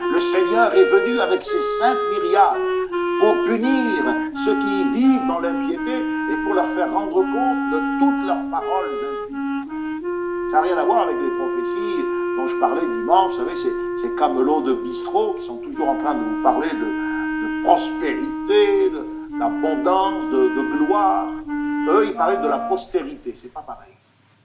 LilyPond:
\new Staff \with { instrumentName = "clarinet" } { \time 4/4 \tempo 4 = 84 f'4 ais'4 gis'4. fis'8 | f'4 dis'4 cis'4 c'8 cis'8 | dis'2 cis'2 | gis'4 cis'8 dis'8 f'2~ |
f'1~ | f'2 dis'2~ | dis'2. d'4 | dis'2 d'4 ais4 | }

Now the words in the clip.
Le Seigneur est venu avec ses saintes myriades pour punir ceux qui vivent dans l'impiété et pour leur faire rendre compte de toutes leurs paroles impies. Ça n'a rien à voir avec les prophéties dont je parlais dimanche. Vous savez, ces, ces camelots de bistrot qui sont toujours en train de vous parler de, prospérité, d'abondance, de, de, gloire. Eux, ils parlaient de la postérité. C'est pas pareil.